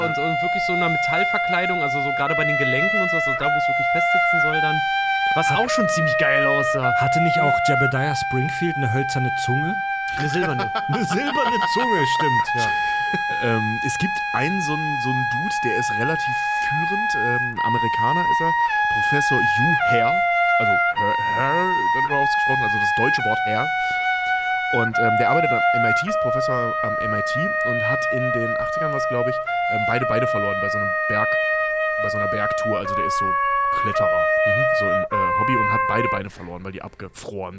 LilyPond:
\new Staff \with { instrumentName = "trumpet" } { \time 4/4 \tempo 4 = 53 f''2 e''4 f''4 | g''4 dis''4 f''4 g''4~ | g''2 ais''4 gis''4~ | gis''2.~ gis''8 ais''8~ |
ais''8 gis''4 f''4 ais''4 gis''8~ | gis''8 fis''4. f''4 dis''4~ | dis''2 f''8 dis''4.~ | dis''4 cis''4 dis''4 c''4 | }